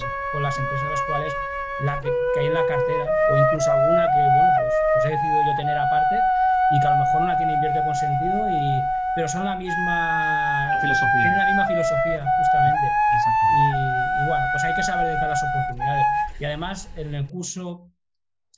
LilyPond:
\new Staff \with { instrumentName = "flute" } { \time 4/4 \tempo 4 = 118 cis''1 | b'2 dis''4 e''4 | fis''4 dis''4 gis''4 fis''4~ | fis''1~ |
fis''2. gis''4~ | gis''4 g''2 e''4 | fis''4 gis''4 a''4 fis''4~ | fis''2. gis''4 | }